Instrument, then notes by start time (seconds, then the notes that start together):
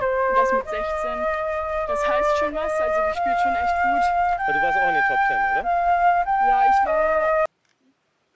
flute
0.00 C5
0.65 D#5
1.87 D5
2.52 D#5
3.14 F5
4.37 G5
5.62 F5
6.25 G5
6.86 D#5